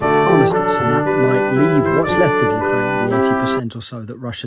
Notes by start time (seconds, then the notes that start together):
0.00 D3 A3 F#4 D5
0.26 E3 G4
0.49 F#3 D4 A4
0.78 D3 F#4
1.04 G3 G4 B4
1.55 F#3 E4
1.79 E3 C5
2.03 F#3 D4 D5
2.10 A4
2.59 G3 G4 B4
3.09 C4 E4 G4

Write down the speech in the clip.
armistice, and that might leave what's left of Ukraine, the 80% or so that Russia